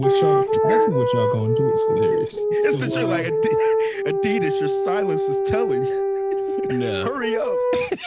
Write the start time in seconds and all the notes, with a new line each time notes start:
0.01 G4
0.46 A4
0.90 B4
1.37 A4
2.33 G#4
2.81 E4
3.26 A4
3.93 G4
7.20 A4
7.42 B4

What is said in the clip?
what y'all asking what y'all gonna do is hilarious. it's So, the uh, Like Adidas, your silence is telling. No. Hurry up! And